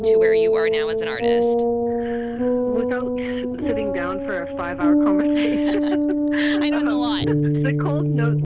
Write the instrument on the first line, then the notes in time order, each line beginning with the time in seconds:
tuba
0.00 A3
1.19 A#3
2.37 B3
3.61 C#4
4.79 D4
7.21 D3